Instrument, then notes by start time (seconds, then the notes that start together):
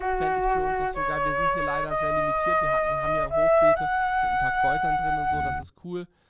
flute
0.00 F#4
0.94 C#5
1.88 D#5
3.30 E5
3.75 F#5